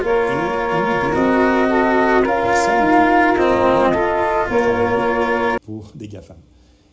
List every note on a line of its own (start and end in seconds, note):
0.00 1.14 A#3
0.00 1.11 F4
0.00 1.68 A#4
0.00 1.13 C#5
1.12 2.25 C4
1.12 2.23 F#4
1.12 2.24 D#5
1.68 2.21 A4
2.21 2.78 C#4
2.21 3.36 F4
2.21 3.88 A#4
2.21 3.37 F5
2.78 3.34 D#4
3.34 3.93 C4
3.34 4.46 F4
3.34 4.48 D#5
3.91 5.58 F4
3.91 4.47 A4
4.49 5.58 A#3
4.49 5.58 A#4
4.49 5.58 C#5